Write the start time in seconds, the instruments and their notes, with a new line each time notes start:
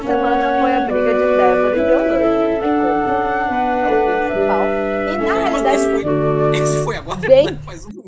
0.00 tuba A#3, viola C#4, clarinet C#5, flute F#5
0.87 tuba B3, viola F#4, clarinet B4, flute D5
1.74 tuba C#4, viola E4, flute E5
2.18 clarinet A4
2.60 viola D4, tuba D4, flute F#5
3.06 tuba C#4
3.47 tuba B3, clarinet B4
3.87 tuba A3
4.28 tuba G3, flute E5
5.17 tuba A3, viola C#4, clarinet A4
5.61 clarinet G4
6.02 tuba D3, viola A3, clarinet F#4, flute D5